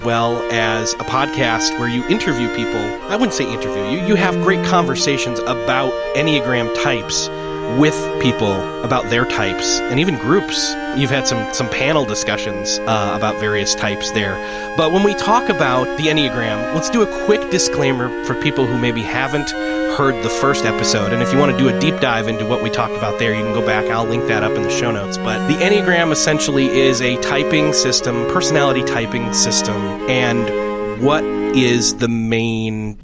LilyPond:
<<
  \new Staff \with { instrumentName = "violin" } { \time 4/4 \tempo 4 = 60 d''4 g''4 f''4 dis''4~ | dis''4 d''2 dis''4~ | dis''4 f''4 g''2 | gis''1~ |
gis''2. fis''4 | f''4 e''8 dis''2~ dis''8 | cis''4 fis''4 dis''8 cis''8 dis''4 | cis''4 dis''4 c''4 gis'4 | }
  \new Staff \with { instrumentName = "violin" } { \time 4/4 ais'1 | a'4 ais'2.~ | ais'2. c''4~ | c''2. cis''4 |
dis''4 cis''8 b'8 ais'4. c''8 | cis''2. c''4 | gis'4 cis''2 c''4 | gis'4 ais'4 gis'4 dis'4 | }
  \new Staff \with { instrumentName = "viola" } { \time 4/4 f'4 dis'4 f'4 g'4 | f'2 gis'8 f'8 g'4~ | g'4 f'4 dis'2~ | dis'2. f'4 |
dis'4 f'2 dis'4 | f'4 ais'4 gis'4. fis'8 | f'4 ais'4 dis'8 f'8 fis'4 | f'4 dis'2 c'4 | }
  \new Staff \with { instrumentName = "cello" } { \time 4/4 ais4 dis'4 d'4 c'4 | f4 ais2 dis4~ | dis4 d'4 dis'8 d'8 c'8 ais8 | gis2. cis'4 |
c'4 cis'4 d'4 dis'4 | ais8 gis8 fis4 gis2 | cis4 fis4 gis2 | cis4 g4 gis4 gis,4 | }
>>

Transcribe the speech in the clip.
well as a podcast where you interview people. I wouldn't say interview you. You have great conversations about Enneagram types with people about their types and even groups. You've had some, some panel discussions, uh, about various types there. But when we talk about the Enneagram, let's do a quick disclaimer for people who maybe haven't heard the first episode. And if you want to do a deep dive into what we talked about there, you can go back. I'll link that up in the show notes. But the Enneagram essentially is a typing system, personality typing system. And what is the main